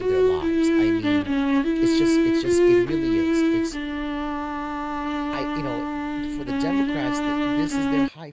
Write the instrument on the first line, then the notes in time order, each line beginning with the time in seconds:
viola
0.00 F#4
0.41 E4
1.02 D4
1.25 C#4
1.63 E4
2.44 F4
2.89 E4
3.72 D4
6.46 C#4
6.86 D4
7.71 C#4